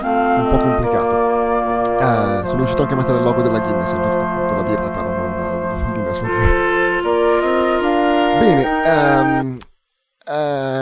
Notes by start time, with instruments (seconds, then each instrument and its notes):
0.00 bassoon A3, clarinet C4, oboe F4, flute F5
0.44 flute D#5
0.82 bassoon A#3, clarinet A#3, flute D5
1.64 bassoon A#2
2.41 bassoon F3, clarinet A3, flute C5
6.22 clarinet F4, oboe A4
7.03 bassoon A#3, oboe A#4, flute D5
7.41 bassoon C4, flute D#5
7.80 bassoon D4, flute F5
8.62 bassoon D#4, clarinet D#4, flute G5